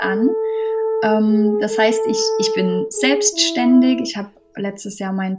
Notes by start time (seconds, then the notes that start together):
0.00 A4
1.26 G#4
1.67 A4
2.93 G#4
3.31 E4